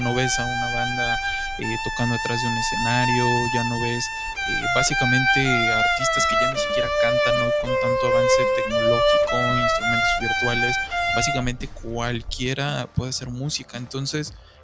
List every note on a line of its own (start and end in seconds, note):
0.00 1.62 G5
1.62 4.35 A5
4.35 4.62 G5
4.62 4.89 F5
4.90 5.44 G5
5.44 5.99 F5
5.99 6.54 E5
6.54 7.63 D5
7.65 8.70 C5
8.70 9.24 D5
9.28 9.80 E5
9.80 10.20 F5
10.20 10.88 G5
10.90 11.44 F5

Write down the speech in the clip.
no ves a una banda eh, tocando atrás de un escenario, ya no ves eh, básicamente artistas que ya ni siquiera cantan hoy con tanto avance tecnológico, instrumentos virtuales, básicamente cualquiera puede hacer música, entonces